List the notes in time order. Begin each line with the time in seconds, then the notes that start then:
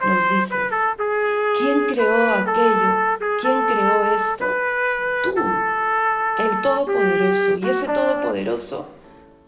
0.00 C5
0.50 B4
0.71 A4
0.98 G#4
1.98 B4
2.46 A4
3.20 G#4
3.43 A4
4.39 B4
5.35 A4
6.86 G4
7.63 F#4
7.87 D4